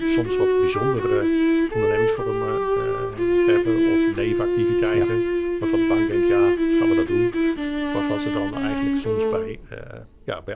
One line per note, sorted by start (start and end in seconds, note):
0.00 0.24 E4
0.25 0.73 F#4
0.73 0.97 G4
0.98 1.20 F#4
1.20 1.69 E4
1.71 2.16 A4
2.16 3.14 G4
3.18 3.65 F4
3.65 4.13 E4
4.15 5.61 F4
5.61 6.10 E4
6.10 6.57 F4
6.57 7.06 E4
7.08 7.32 F4
7.33 7.56 E4
7.56 8.53 D4
8.53 9.02 C#4
9.04 9.53 A3